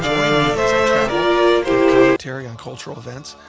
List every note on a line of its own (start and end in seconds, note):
0.00 0.54 D3
0.00 1.09 A4
0.00 0.56 D5
0.00 0.54 F5
0.54 1.08 A3
0.54 1.08 C5
0.54 1.08 E5
1.08 2.16 A#3
1.08 1.64 F4
1.08 1.62 A#4
1.08 1.62 D5
1.64 2.16 E4
1.64 2.16 G4
1.64 2.16 C5